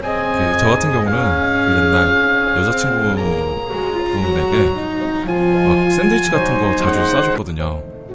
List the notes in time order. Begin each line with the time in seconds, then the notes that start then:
0.00 C4 G#4 D#5 G#5
1.06 C#4 C#5 F5
2.66 C4
3.16 A#3 A#5
3.70 G#3 F#4
3.94 F4
4.22 F#3 F#4
4.75 D#4
5.27 F3 F4 G#5
6.32 F#3 D#4 C5
6.83 G#3 F#5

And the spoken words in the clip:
그, 저 같은 경우는 그 옛날 여자친구 분에게 막 샌드위치 같은 거 자주 싸줬거든요.